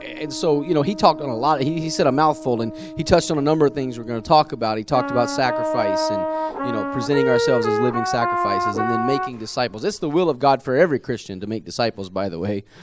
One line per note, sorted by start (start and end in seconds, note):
0.00 4.91 D#4
4.91 5.44 C#4
5.44 6.53 D#4
6.56 7.11 C#4
7.13 7.63 A#4
7.63 7.91 G#4
7.93 8.20 F#4
8.20 8.74 F4
8.77 9.31 F#4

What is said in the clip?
and so you know he talked on a lot. He he said a mouthful, and he touched on a number of things we're going to talk about. He talked about sacrifice and you know presenting ourselves as living sacrifices, and then making disciples. It's the will of God for every Christian to make disciples, by the way.